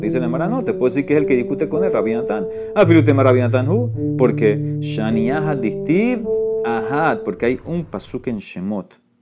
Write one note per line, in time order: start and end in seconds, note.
0.00 0.56 E3
0.56 1.13 F#3
1.15 1.71 G3
1.71 2.83 A3
2.83 3.95 A2
3.95 5.07 D3
5.10 6.23 G3
6.23 7.36 A3